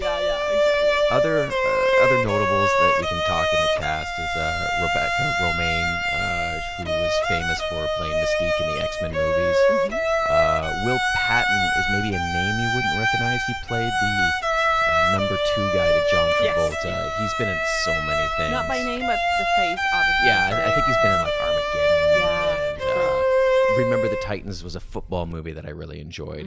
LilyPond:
\new Staff \with { instrumentName = "violin" } { \time 4/4 \tempo 4 = 79 d''2 c''4 cis''4 | dis''4 f''2.~ | f''4 dis''8 f''16 fis''16 dis''2 | cis''4 e''4 fis''2 |
g''2 fis''4 e''4 | d''2 e''2~ | e''4 f''4 g''4 e''4 | d''2 c''2 | }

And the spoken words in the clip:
Yeah, yeah, exactly. Other uh, other notables that we can talk in the cast is uh, Rebecca Romijn, uh, who was famous for playing Mystique in the X Men movies. Mm-hmm. Uh, Will Patton is maybe a name you wouldn't recognize. He played the uh, number two guy to John Yes, Travolta. yeah. He's been in so many things. Not by name, but the face, obviously. Yeah, I, I think he's been in like Armageddon Yeah, and uh, Remember the Titans was a football movie that I really enjoyed.